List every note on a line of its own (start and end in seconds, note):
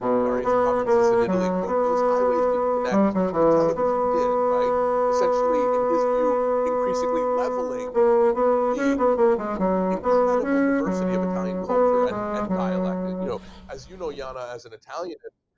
0.00 0.42 B2
0.43 0.85 B3
0.85 1.26 A#3
1.26 1.66 F#3
1.66 2.90 B3
2.90 3.11 G3
3.13 3.32 F#3
3.32 3.73 E3
3.74 7.91 B3
7.93 8.34 A#3
8.34 8.75 B3
8.75 8.96 C#4
8.97 9.16 B3
9.16 9.37 A#3
9.37 9.58 G#3
9.58 10.00 F#3
10.02 10.41 B3
10.41 10.83 C#4
10.85 11.66 F#3
11.66 12.08 B3
12.09 12.48 G#3
12.48 13.31 F#3